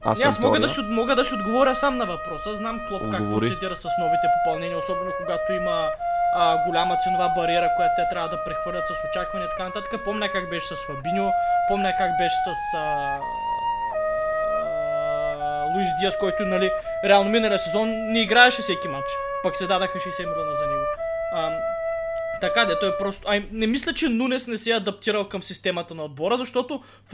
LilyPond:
\new Staff \with { instrumentName = "flute" } { \time 4/4 \tempo 4 = 83 dis''1~ | dis''4~ dis''16 f''4 cis''4 dis''8.~ | dis''16 f''4 fis''4 f''4 dis''8.~ | dis''4~ dis''16 cis''2 f''8.~ |
f''16 fis''4 gis''4 ais''4 dis''8.~ | dis''16 e''4 fis''4 dis''4 e''8.~ | e''4~ e''16 cis''2~ cis''8. | d''4 e''2 d''4 | }